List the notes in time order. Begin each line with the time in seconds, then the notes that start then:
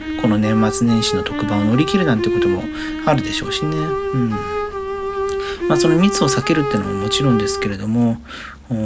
0.00 D#4
0.42 G4
0.87 G#4
1.29 D4
1.73 G4
2.17 F4
2.58 D#4
3.43 G4
4.31 G#4
4.71 G4
5.60 F4
5.98 G4
6.41 G#4
6.83 G4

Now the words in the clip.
この年末年始の特番を乗り切るなんてこともあるでしょうしね。うんまあ、その密を避けるっていうのももちろんですけれども